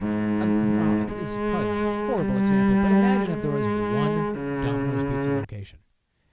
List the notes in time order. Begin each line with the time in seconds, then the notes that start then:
0.00 G#2
1.08 G#3
2.18 G3
3.26 G#3
4.34 C#3